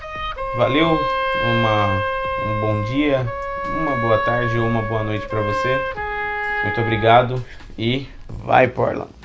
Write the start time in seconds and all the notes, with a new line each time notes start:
0.00 D#5
0.36 C5
3.25 C#5
5.29 C5
5.95 G#4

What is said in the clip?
Valeu, uma, um bom dia, uma boa tarde ou uma boa noite para você. Muito obrigado e Vai, Portland.